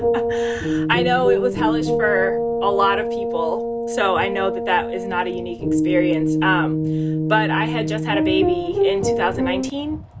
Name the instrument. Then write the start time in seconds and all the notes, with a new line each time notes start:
tuba
0.00 A#3
0.61 D#3
0.93 F3
1.23 G3
1.55 D#3
1.85 A#3
5.61 D#3
8.09 D#4
8.41 F4
8.75 G4
9.02 A#3
9.37 C4